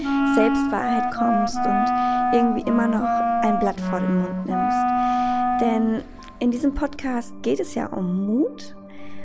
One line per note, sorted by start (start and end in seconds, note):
0.00 0.74 C#4
0.75 1.12 B3
1.13 1.50 A#3
1.51 2.61 B3
2.61 2.98 G#3
2.98 3.72 A#3
3.75 4.47 F#3
4.47 5.95 B3